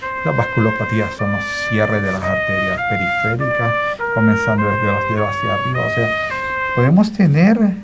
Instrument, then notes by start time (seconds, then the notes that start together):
trumpet
0.01 C5
1.17 D5
2.22 D#5
2.77 F5
3.39 D5
3.99 A#4
4.57 C5
5.16 C#5
5.74 D#5
6.30 C5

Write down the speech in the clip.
Las vasculopatías son los cierres de las arterias periféricas, comenzando desde los dedos hacia arriba. O sea, podemos tener